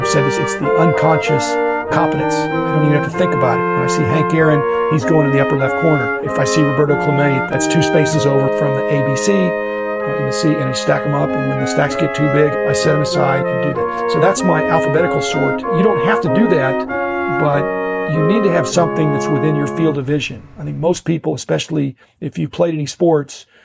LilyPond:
<<
  \new Staff \with { instrumentName = "trumpet" } { \time 4/4 \tempo 4 = 96 d''4 f''2 g''4~ | g''4 c''2 cis''4 | dis''4 f''4 dis''4 f''4 | g''4 dis''2.~ |
dis''2 gis''8 fis''8 e''4 | dis''4 f''8 dis''8 cis''4 dis''4 | f''4 cis''4 dis''4 f''4 | dis''2 cis''2 | }
  \new Staff \with { instrumentName = "horn" } { \time 4/4 ais'4 c''4 ais'2~ | ais'4 a'2 ais'4 | gis'1 | g'4 c''2.~ |
c''2 dis''4 cis''4 | c''2 ais'4 gis'4~ | gis'4 ais'4 gis'8 fis'8 f'4 | ais'4 gis'8 fis'8 f'2 | }
  \new Staff \with { instrumentName = "trombone" } { \time 4/4 g'4 f'8 dis'8 d'4 dis'8 d'8 | c'4 f'2. | dis'4 cis'4 c'4 d'4 | dis'1 |
gis'1~ | gis'4 a'4 f'4 dis'4 | cis'8 dis'8 f'4 dis'4 cis'4~ | cis'4 c'4 gis2 | }
  \new Staff \with { instrumentName = "tuba" } { \time 4/4 g4 a4 ais4 dis4 | e4 f2 ais4 | c'4 cis'4 gis4 f4 | dis4 gis2.~ |
gis2 c'4 cis'4 | gis8 fis8 f4 ais4 c'4 | cis'8 c'8 ais4 c'4 cis'4 | fis4 gis4 cis2 | }
>>